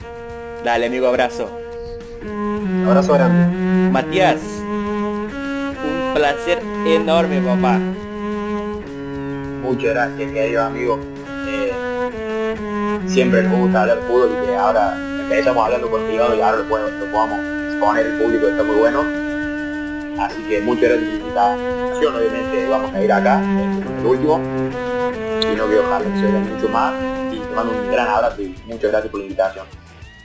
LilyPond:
\new Staff \with { instrumentName = "cello" } { \time 4/4 \tempo 4 = 68 ais2~ ais8 gis8 fis8 f8 | fis8 dis8 gis4 cis'8 c'8 ais8 gis8 | fis4 gis4 cis2~ | cis8. cis'8 b8 a8 gis8 fis4 b16~ |
b8. cis'4 a4 d'4~ d'16~ | d'2. dis'4 | b4 c'4 g4 c4 | b8 a8 b8 g8 c'4 b4 | }